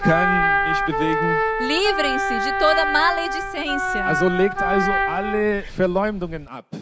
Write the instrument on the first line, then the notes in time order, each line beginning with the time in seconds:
oboe
0.00 G4
0.90 A4
1.83 G4
3.65 F#4
4.55 G4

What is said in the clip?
kann mich bewegen. Livrem-se de toda maledicência. Also legt also alle Verleumdungen ab.